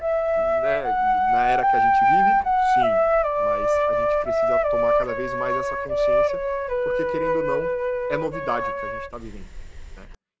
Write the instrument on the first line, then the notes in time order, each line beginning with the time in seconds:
flute
0.00 E5
0.82 F#5
1.61 G5
2.43 F#5
2.82 E5
3.22 D5
4.25 E5
4.63 D5
5.06 C#5
5.88 D5
6.28 C#5
6.68 B4
8.30 C#5